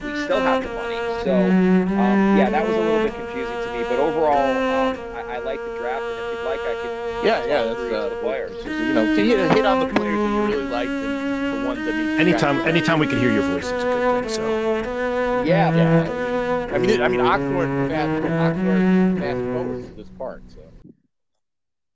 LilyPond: \new Staff \with { instrumentName = "cello" } { \time 4/4 \tempo 4 = 97 d'8 c'8 ais4 fis4 g4 | a4 ais2 c'4 | ais1~ | ais2 dis'4 c'4 |
gis4 cis'2 dis'4 | e'8 dis'8 cis'4 b4 a4 | b4 e4 b4 b,4 | cis4 dis8 e8 fis4 b,4 | }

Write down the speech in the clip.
We still have the money. So, um, yeah, that was a little bit confusing to me. But overall, um, I, I like the draft. And if you'd like, I can yeah, yeah, that's uh, the players. you know, to hit on the players that you really liked and the ones that made you. Anytime, anytime we could hear your voice, it's a good thing. So. Yeah. Yeah. I mean, I mean, I mean, Oxnard fast, Oxnard fast forwards to this part. So.